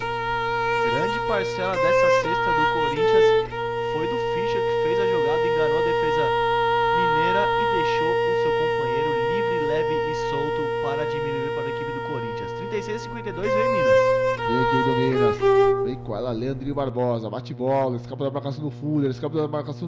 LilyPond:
\new Staff \with { instrumentName = "violin" } { \time 4/4 \tempo 4 = 121 ais'2.~ ais'8 c''8~ | c''8 ais'4. a'4 ais'4~ | ais'1~ | ais'1~ |
ais'1~ | ais'1~ | ais'2. c''4~ | c''4 ais'4. gis'8 g'4 | }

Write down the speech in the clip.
Grande parcela dessa cesta do Corinthians foi do Fischer que fez a jogada, enganou a defesa mineira e deixou o seu companheiro livre, leve e solto para diminuir para a equipe do Corinthians. 36 52 vem Minas. Vem a equipe do Minas. Vem com ela, Leandrinho Barbosa, bate bola, escapa da marcação do Fuller, escapa da marcação